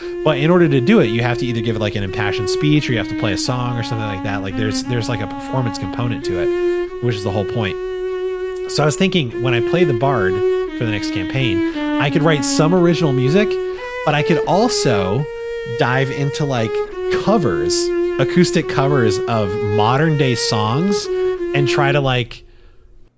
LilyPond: \new Staff \with { instrumentName = "viola" } { \time 4/4 \tempo 4 = 87 f'2. fis'4 | dis'4 cis'4. c'8 cis'4~ | cis'4 f'4 fis'2~ | fis'4. f'4 fis'4 dis'8~ |
dis'8 e'8 d'8 cis'4 fis'4. | b'8 a'8 gis'4 ais'2 | gis'8 fis'8 f'2 fis'4 | gis'4 ais'4 gis'8 fis'8 f'4 | }